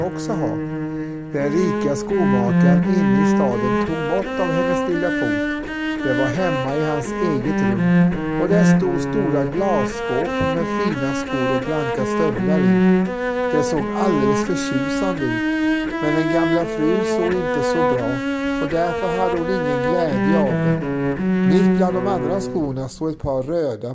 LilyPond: \new Staff \with { instrumentName = "cello" } { \time 4/4 \tempo 4 = 85 dis2 gis4 g8 f8 | g4 gis8 ais8 c'4 d'4 | dis'8 d'8 c'8 ais8 gis8 g8 f8 dis8 | f8 cis4 gis8 ais8 c'8 gis8 cis'8 |
c'8 ais8 gis8 fis4 b4 gis8~ | gis8 cis'4 dis'4 e'4 a8~ | a8 b4 cis'4 ais4 b8~ | b8 g8 e8 cis8 fis4 b,4 | }